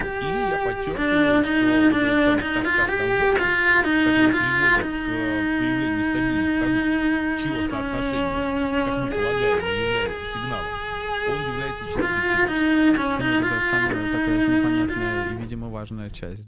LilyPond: \new Staff \with { instrumentName = "cello" } { \time 4/4 \tempo 4 = 125 g'2 d'4 dis'4 | d'4 dis'8 f'8 g'4 f'4 | dis'4 f'4 dis'2~ | dis'1 |
cis'2. gis'4 | ais'4 gis'2.~ | gis'4 f'4 dis'4 cis'8 dis'8 | f'4 dis'2 f'4 | }